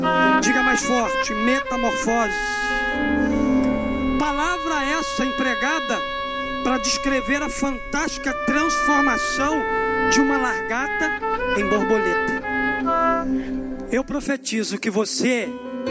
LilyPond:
\new Staff \with { instrumentName = "oboe" } { \time 4/4 \tempo 4 = 145 dis'4 gis'4 cis''8 c''8 cis''4 | c''4 gis'2. | cis''1~ | cis''1~ |
cis''1 | d''2. a'4~ | a'2 gis'4 a'8 b'8 | cis''8 a'4. gis'4 e'4 | }